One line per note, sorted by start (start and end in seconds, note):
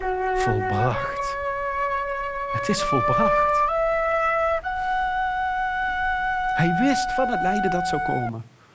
0.00 0.89 F#4
0.92 2.77 C#5
2.77 3.68 D5
3.68 4.60 E5
4.62 8.29 F#5